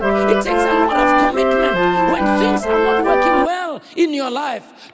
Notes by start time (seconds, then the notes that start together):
0.00 G3 G4 C5 E5
0.14 B4
0.44 A3 F4 C5 F5
0.66 E4 A5
0.88 B3 D4 D5 G5
1.31 C4 G4 C5 E5
1.72 F3 F4 A5
1.95 E4
2.16 G3 D4 B4 G5
2.40 F#5
2.58 A3 A4 C5 E5
2.84 F#5
3.02 B3 G4 D5 G5
3.29 F4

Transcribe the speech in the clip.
It takes a lot of commitment when things are not working well in your life